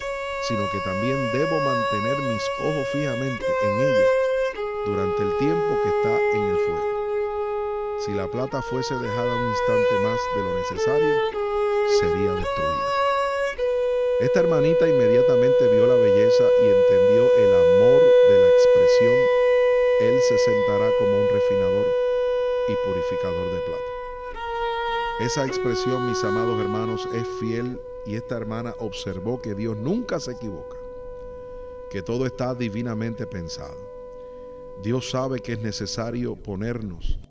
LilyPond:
\new Staff \with { instrumentName = "violin" } { \time 4/4 \tempo 4 = 53 cis''2. c''4 | gis'2.~ gis'8 ais'8 | b'4. a'8 gis'4 cis''4 | b'1~ |
b'1~ | b'4. ais'4 fis'4.~ | fis'8 b'2.~ b'8~ | b'1 | }